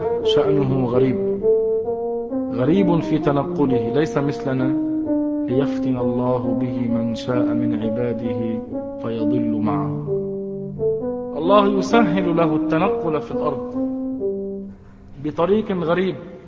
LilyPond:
\new Staff \with { instrumentName = "tuba" } { \time 4/4 \tempo 4 = 131 ais8 a8 g8 fis8 g4 a4 | ais4 c'4 d'8 dis'8 f'8 f8 | ais2 dis'4 d'4 | c'4 b4 c'4 cis'4 |
d'4 cis'4 b4 cis'4 | d'4 d4 g4. a8 | b4 c'4 d'4 dis'4 | ais4 b4 c'4 g4 | }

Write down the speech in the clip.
شأنه غريب. غريب في تنقله ليس مثلنا ليفتن الله به من شاء من عباده فيضل معه. الله يسهل له التنقل في الأرض بطريق غريب